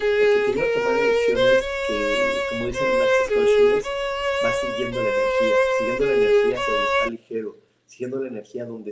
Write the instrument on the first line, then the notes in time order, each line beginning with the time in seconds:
violin
0.00 G#4
0.56 A#4
1.35 C5
1.61 C#5
2.73 C5
3.28 G#4
3.83 C#5
4.91 C5
5.99 G#4
6.56 C#5